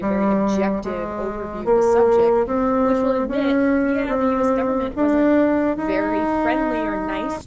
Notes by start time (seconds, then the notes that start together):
0.01 G3
0.83 G#3
1.64 A#3
2.46 C4
3.28 C#4
4.07 C4
4.95 D4
5.76 D#4